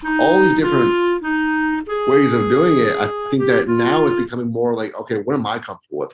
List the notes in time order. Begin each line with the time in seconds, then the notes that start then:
0.03 D#4
0.61 F4
1.20 D#4
1.86 G#4
3.37 G4
3.65 F4